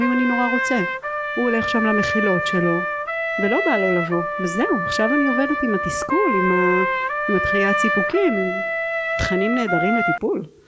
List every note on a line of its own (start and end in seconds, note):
0.00 1.01 C5
1.03 3.06 D5
3.06 4.08 E5
4.10 6.09 D5
6.09 7.09 C5
7.09 8.10 D5
8.14 9.66 E5
9.66 10.17 F5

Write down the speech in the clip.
אם אני נורא רוצה. הוא הולך שם למחילות שלו, ולא בא לו לבוא, וזהו, עכשיו אני עובדת עם התסכול, עם, ה, עם התחיית סיפוקים, עם תכנים נהדרים לטיפול,